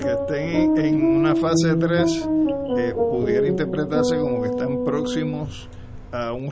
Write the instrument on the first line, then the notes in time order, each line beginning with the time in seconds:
tuba
0.00 C#4
0.53 D#4
0.99 E4
1.48 E3
1.97 E4
2.20 D#4
2.44 C#4
2.68 B3
2.96 A#3
3.21 G#3
3.45 F#3
3.92 B3